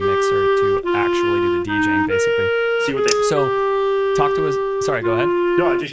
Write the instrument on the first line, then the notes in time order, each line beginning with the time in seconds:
clarinet
0.00 G4
0.83 F4
1.66 D#4
2.08 A#4
2.93 G#4
3.33 G4
5.00 F4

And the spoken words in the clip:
mixer to actually do the DJing, basically. See what they So, talk to us. Sorry, go ahead. No, I just